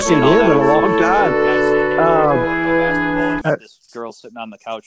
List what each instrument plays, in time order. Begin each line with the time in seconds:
0.00 bassoon A3, clarinet E4, oboe C#5, flute C#5
0.60 oboe A4
1.14 bassoon D3, clarinet F#4, flute B4
2.26 bassoon E3, clarinet E4, oboe G#4
2.86 clarinet D4